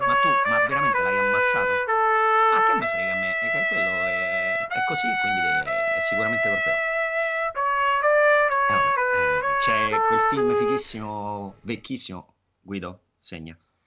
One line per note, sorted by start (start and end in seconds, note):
0.00 0.44 C#5
0.44 0.68 D5
0.70 0.94 C#5
0.94 1.87 B4
1.87 2.81 A4
2.81 4.70 E5
4.70 5.64 F#5
5.65 7.54 E5
7.55 8.02 C#5
8.02 8.49 D5
8.49 8.96 C#5
8.96 9.42 B4
9.42 9.89 C#5
9.91 10.36 A4
10.36 10.83 G#4